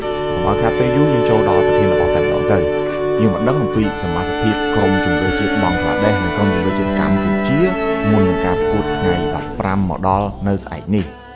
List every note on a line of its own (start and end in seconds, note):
0.00 4.77 D3
0.00 3.79 F#4
0.00 2.86 A4
0.00 3.81 D5
2.87 3.82 F#4
3.79 7.60 D4
3.79 5.73 A4
3.79 6.67 F#5
4.77 5.24 D4
5.25 5.71 C#4
5.71 6.19 B3
5.71 7.64 B4
6.24 6.65 A3
6.65 7.60 G3
6.65 8.58 E5
7.61 8.56 A3
7.61 8.58 C#4
7.61 9.54 A4
8.58 9.54 D3
8.58 9.53 A3
8.58 9.55 F#5